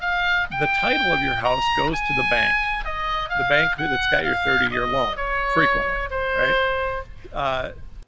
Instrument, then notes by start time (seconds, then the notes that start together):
oboe
0.00 F5
0.51 G5
1.44 A#5
1.92 G#5
2.84 D#5
3.29 F5
3.77 F#5
4.23 F5
4.71 D#5
5.16 C#5
6.10 C5